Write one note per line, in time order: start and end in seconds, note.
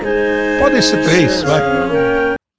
0.00 1.42 G#3
0.00 1.43 D#4
0.00 1.41 C5
0.00 1.41 G#5
1.41 2.36 C#4
1.41 1.67 C#4
1.41 1.89 G#4
1.41 1.88 F5
1.67 1.88 C4
1.88 2.36 A#3
1.88 2.36 A#4
1.88 2.36 G5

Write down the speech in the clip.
Podem ser três, sucesso, vai. nome.